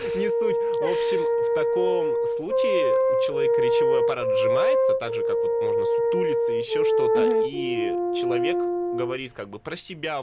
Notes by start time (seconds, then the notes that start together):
0.00 A#4
2.48 C5
3.31 A#4
4.17 C5
5.04 A#4
6.67 A4
7.52 F4